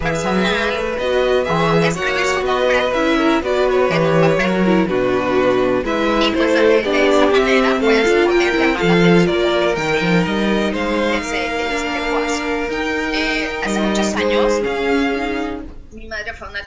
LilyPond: <<
  \new Staff \with { instrumentName = "violin" } { \time 4/4 \tempo 4 = 123 e''2 dis''4 e''4 | fis''4 dis''4 e''4 d''8 cis''8~ | cis''2 b'2 | e''4 c''4 d''4 e''4 |
f''4 g''4 f''4 d''4 | g''4 dis''4 f''2~ | f''2 g''2 | dis''4 c''4 f''2 | }
  \new Staff \with { instrumentName = "violin" } { \time 4/4 b'1 | cis''4 b'4. ais'8 b'4~ | b'4 ais'4 fis'2 | b'4 a'4 g'2 |
a'4 ais'4 a'4 ais'4~ | ais'2 c''4 ais'4~ | ais'1~ | ais'4 gis'2. | }
  \new Staff \with { instrumentName = "viola" } { \time 4/4 gis'2 fis'4 gis'4 | fis'2 e'4 fis'4 | g'4 fis'8 e'8 d'2 | e'2 d'4 c'4~ |
c'8 f'4 e'8 f'2 | dis'1 | d'2 dis'2~ | dis'2 cis'4 dis'4 | }
  \new Staff \with { instrumentName = "cello" } { \time 4/4 e8 fis8 gis8 a8 b4 e4 | ais4 b4 cis'4 b4 | e4 fis4 b,2 | gis4 a4 b4 c'4 |
a8 d'8 ais8 c'8 f4 ais4 | dis8 f8 g4 gis4 ais4~ | ais2 dis'2 | g4 gis4 cis'2 | }
>>